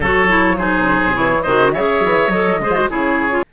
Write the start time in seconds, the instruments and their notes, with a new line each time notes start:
0.00 bassoon F#3, clarinet F#4, oboe A4, flute C#5
0.28 clarinet E4
0.57 clarinet D#4, oboe G#4, flute C5
1.13 bassoon E3, clarinet E4, flute C#5
1.42 bassoon D#3, clarinet F#4, oboe C5, flute D#5
1.73 bassoon C#3, clarinet G#4, oboe C#5, flute E5
2.04 bassoon E3
2.28 bassoon F#3, clarinet A4, flute D#5
2.59 bassoon G#3, clarinet G#4, oboe C5
2.74 clarinet F#4
2.89 bassoon C#3, clarinet E4, oboe G#4, flute C#5
3.30 clarinet F4